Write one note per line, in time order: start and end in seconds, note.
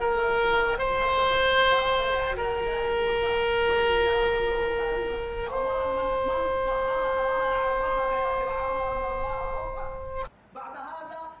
0.00 0.78 A#4
0.78 2.36 C5
2.36 5.50 A#4
5.50 10.23 C5